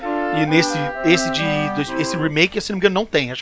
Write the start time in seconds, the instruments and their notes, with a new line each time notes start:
0.00 bassoon D4, clarinet F4, oboe A4, flute F5
0.45 bassoon B3, clarinet D4, oboe G4, flute G5
0.69 flute F5
0.92 clarinet C4, bassoon C4, flute E5
1.37 bassoon G3, clarinet B3, flute D5
1.84 bassoon C3, clarinet E4, flute C5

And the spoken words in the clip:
e nesse esse de esse remake, se não me engano, não tem. Acho